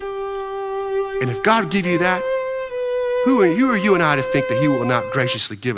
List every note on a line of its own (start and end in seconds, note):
0.00 1.78 G4
1.82 2.69 C5
2.69 3.58 B4
3.58 5.37 C5